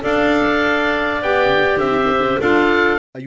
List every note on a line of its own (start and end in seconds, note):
0.00 1.22 D4
0.00 1.20 A4
0.00 1.81 D5
0.00 1.22 F5
1.22 1.77 B3
1.22 2.40 G4
1.22 1.79 G5
1.77 2.37 C4
1.77 2.40 C5
1.77 2.39 E5
2.40 2.98 D4
2.40 2.98 F4
2.40 2.98 A4
2.40 2.98 F5